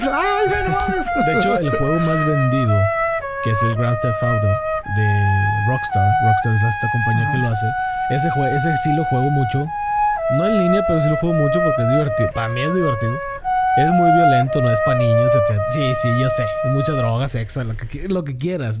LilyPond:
\new Staff \with { instrumentName = "flute" } { \time 4/4 \tempo 4 = 112 fis''2 f''4 dis''4~ | dis''4 e''4 cis''4 dis''4~ | dis''4 gis''2 fis''4 | gis''2 fis''2~ |
fis''2 gis''4 e''4~ | e''4 dis''4 e''8 dis''8 cis''4~ | cis''4 fis''4 f''4 dis''4 | d''4 dis''2. | }